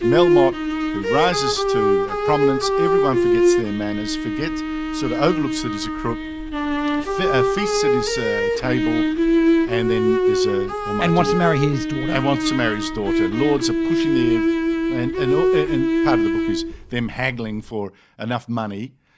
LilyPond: \new Staff \with { instrumentName = "viola" } { \time 4/4 \tempo 4 = 115 f'4 dis'4 ais'8 gis'8 g'4 | gis'4 g'4 f'4 dis'4~ | dis'1~ | dis'8 d'4 g'4 gis'4 ais'8~ |
ais'8 dis'4 e'4 fis'4.~ | fis'8 gis'2 dis'4.~ | dis'4 e'8 dis'8 e'2~ | e'4 fis'4 e'2 | }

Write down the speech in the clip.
Melmotte who rises to uh, prominence. Everyone forgets their manners, forgets, sort of overlooks it as a crook, fe- uh, feasts at his uh, table, and then there's a almighty, and wants to marry his daughter. and wants to marry his daughter. Lords are pushing their and and and part of the book is them haggling for enough money